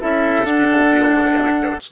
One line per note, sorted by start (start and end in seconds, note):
0.00 0.44 C#4
0.00 0.45 E4
0.00 1.80 A4
0.00 0.45 E5
0.44 1.79 D4
0.44 1.80 D4
0.44 1.80 F#5